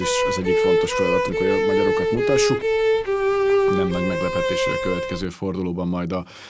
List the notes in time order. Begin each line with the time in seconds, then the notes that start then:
0.00 B4
0.44 A4
0.87 B4
1.31 A4
2.16 G#4
2.61 A4
3.05 G4
3.90 C5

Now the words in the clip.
is az egyik fontos feladatunk, hogy a magyarokat mutassuk nem nagy meglepetés, hogy a következő fordulóban majd a